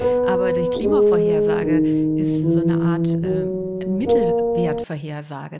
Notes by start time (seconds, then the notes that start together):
0.00 B3
0.83 G#3
1.63 D#3
2.42 E3
3.22 F#3
4.06 A#3